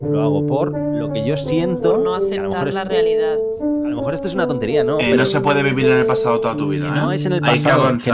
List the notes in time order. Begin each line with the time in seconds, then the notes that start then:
0.01 D3
0.73 D4
1.08 C#4
1.45 B3
1.80 A3
2.15 G3
2.89 A3
3.59 D4
3.98 C#4
4.34 B3
4.68 A3
5.05 G3
5.80 A3
6.51 D3